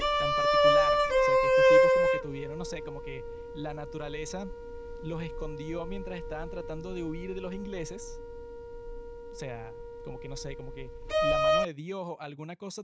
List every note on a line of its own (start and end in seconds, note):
0.00 1.10 D5
1.10 2.20 C5
2.20 11.09 A#4
11.10 11.65 D#5